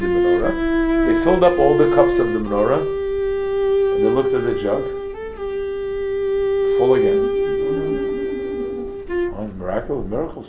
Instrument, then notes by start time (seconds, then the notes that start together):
viola
0.00 F4
0.42 E4
1.43 F4
2.45 G4
5.14 A4
5.37 G4
9.08 F4